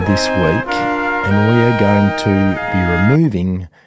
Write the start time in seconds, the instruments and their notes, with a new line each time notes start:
0.00 double bass C4, trombone D#4, oboe C5, trumpet G#5
0.64 double bass D4, trombone F4, oboe A#4, trumpet F5
1.27 trombone D#4, double bass D#4, trumpet G5
2.54 oboe G#4, trumpet F5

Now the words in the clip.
this week. And we are going to be removing